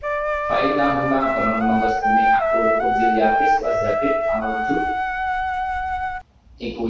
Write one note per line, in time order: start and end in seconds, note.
0.01 1.21 D5
1.21 1.60 E5
1.60 2.00 F#5
2.01 2.40 G5
2.40 2.79 E5
2.79 3.19 F#5
3.19 3.59 G5
3.62 4.40 E5
4.40 6.20 F#5